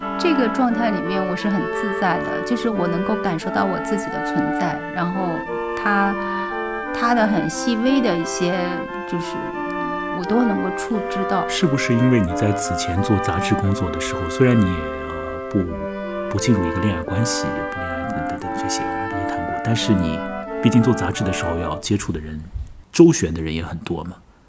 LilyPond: <<
  \new Staff \with { instrumentName = "flute" } { \time 4/4 \tempo 4 = 88 a'4 d''4 cis''4 d''4~ | d''4 e''4 fis''4 a''4~ | a''4 ais''8 g''2~ g''8~ | g''4 a''2 g''4 |
f''4 dis''4 f''4 g''4 | e''2. d''4 | c''4 d''4 e''8 f''8 g''4 | f''4 e''2 d''4 | }
  \new Staff \with { instrumentName = "oboe" } { \time 4/4 e'4 a'2. | b'4 a'2. | d''2~ d''8 b'8 c''4~ | c''2 d''4 ais'8 c''8 |
d''4 c''4 b'8 c''8 d''4 | c''2. b'4 | a'4 g'2 a'4~ | a'4 b'4 a'8 g'8 fis'4 | }
  \new Staff \with { instrumentName = "clarinet" } { \time 4/4 cis'4 d'8 fis'8 e'16 fis'16 g'8 fis'4 | g'4 cis'4 d'4. e'8 | f'2 d'4 e'8 f'8 | g'8 e'8 f'2 g'4~ |
g'2 gis'4 g'4~ | g'2.~ g'8 f'8 | e'4 d'4 c'8 d'8 e'4~ | e'8 d'4 cis'16 b16 cis'4 a4 | }
  \new Staff \with { instrumentName = "bassoon" } { \time 4/4 g4 fis8 d8 a4 d4 | g4 a4 d'4. c'8 | ais8 a8 g8 a8 b8 g8 c'8 d'8 | e'8 c'8 f'8 e'8 d'4 dis'4 |
b4 c'8 dis'8 d'8 c'8 b8 g8 | c'2. g4 | a4 b4 c'4 cis'4 | d'4 g4 a4 d4 | }
>>